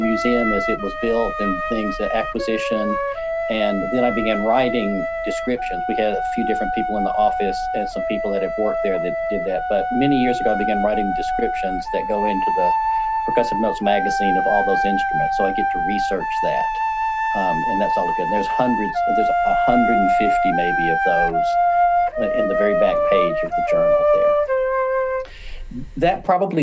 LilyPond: \new Staff \with { instrumentName = "flute" } { \time 4/4 \tempo 4 = 76 e''4 dis''2 cis''4 | e''2. fis''4~ | fis''2 e''2 | fis''2. a''4~ |
a''4. g''2~ g''8~ | g''8 a''2.~ a''8 | f''2 g''4 f''4 | dis''4 d''8 dis''16 f''16 d''4 c''4 | }